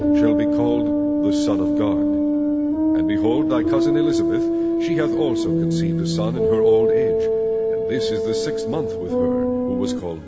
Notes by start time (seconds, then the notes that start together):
0.00 D4
2.71 D#4
3.63 E4
5.44 E3
6.36 A3
9.08 B3